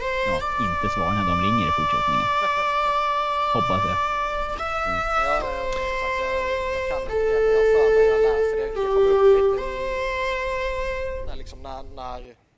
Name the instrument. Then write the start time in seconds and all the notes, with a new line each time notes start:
viola
0.00 C5
0.41 D5
4.58 E5
5.41 C5
7.08 A4
8.75 G4
9.57 C5